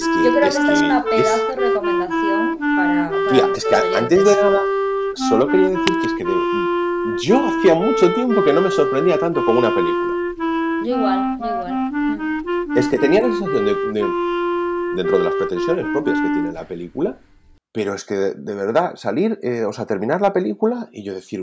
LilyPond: \new Staff \with { instrumentName = "clarinet" } { \time 4/4 \tempo 4 = 116 e'4 d'4 a'4 g'8 f'8 | e'4 d'4 g'4 a'4 | g'2 c'8 d'8 e'4 | f'2 e'4 a'4 |
g'2 f'2 | e'4 c'4 ais8 c'8 d'8 dis'8 | f'8 d'8 dis'8 f'8 g'4 f'4~ | f'4 g'4 f'8 dis'8 d'4 | }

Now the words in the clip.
yo creo que esta es una pedazo de recomendación para, para es que antes de nada, solo quería decir que es que de, yo hacía mucho tiempo que no me sorprendía tanto con una película. Yo igual, yo igual. Hmm. Es que tenía la sensación de, dentro de las pretensiones propias que tiene la película, pero es que de, verdad salir, eh, o sea, terminar la película y yo decir,